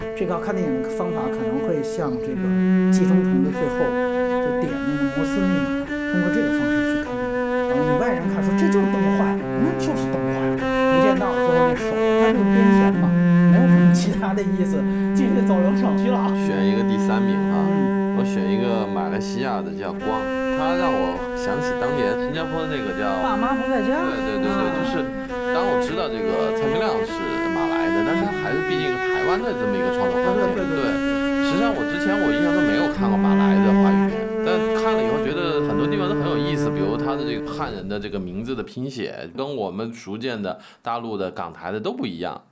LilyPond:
\new Staff \with { instrumentName = "cello" } { \time 4/4 \tempo 4 = 51 a2 fis4 b4 | cis'4 d'4 b4 g4 | c4 c'8 b8 a8 g8 f4 | g1~ |
g4 c'4 b4 c'4~ | c'4. b8 a4 e'4 | fis'4 b4 cis'4 d'4 | g4 a4 d2 | }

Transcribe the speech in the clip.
这个看电影的方法可能会像这个《寄生虫》的最后，就点那个摩斯密码，通过这个方式去看电影。完了，你外人看说这就是灯坏了，那就是灯坏了。无间道最后那手，它就是癫痫嘛。没有什么其他的意思， 继续走流程。徐老选一个第三名哈，嗯，我选一个马来西亚的叫光，他让我想起当年新加坡的那个叫爸妈不在家。对对对对，就是当我知道这个蔡明亮是马来的，但他还是毕竟一个台湾的这么一个创作环境。对对对。实际上我之前我印象中没有看过马来的华语片，但看了以后觉得很多地方都很有意思，比如他的这个汉人的这个名字的拼写，跟我们熟见的大陆的港台的都不一样。